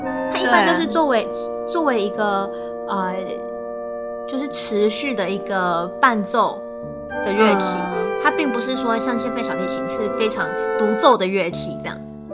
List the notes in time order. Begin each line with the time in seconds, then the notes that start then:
0.00 C4 D#4 C5 A5
0.81 A#3 F4 D5 A#5
7.09 B3 D4 G5
7.88 A3 G4 B4
8.31 G3
8.71 C4 C5 E5
9.94 B3
10.35 A3 A4 F#5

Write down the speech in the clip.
它一般就是作为作为一个呃，就是持续的一个伴奏的乐器，它并不是说像现在小提琴是非常独奏的乐器这样。